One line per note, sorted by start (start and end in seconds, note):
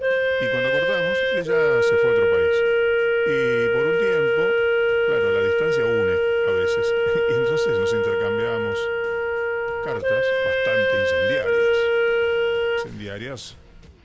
0.00 1.43 C5
1.45 10.02 A#4
10.02 11.44 C5
11.44 12.86 A#4